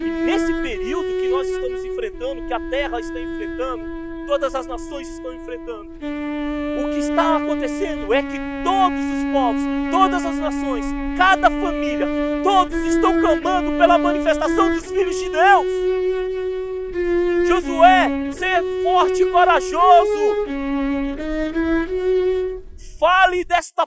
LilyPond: \new Staff \with { instrumentName = "viola" } { \time 4/4 \tempo 4 = 85 e'4 fis'2 e'4~ | e'1~ | e'8 d'2. cis'8~ | cis'1 |
d'2 e'4 d'4~ | d'8 e'8 fis'2. | f'4 cis'4 fis'2 | gis'4 cis'4 dis'8 e'8 fis'4 | }